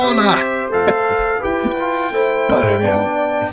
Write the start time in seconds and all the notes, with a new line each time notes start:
0.00 C4 G4 C5 E5
0.69 A3 A4 F5
1.39 E4 G4 B4 G5
1.79 F4
2.10 A3 E4 C5
2.80 B3 D4 D5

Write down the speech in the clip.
hola. Sí, es, Madre mía. como- es